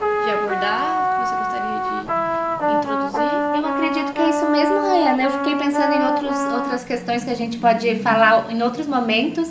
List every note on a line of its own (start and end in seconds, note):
0.00 0.48 G#4
0.48 2.05 F#4
2.08 2.60 E4
2.60 2.85 D4
2.85 3.11 C#4
3.16 3.63 D4
3.63 4.14 C#4
4.14 5.19 D4
5.21 5.72 C#4
5.72 6.24 D4
6.27 6.79 C#4